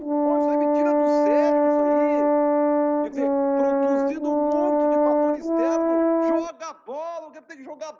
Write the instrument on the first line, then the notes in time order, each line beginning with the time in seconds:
horn
0.00 D4
3.10 C#4
4.14 D4
5.40 E4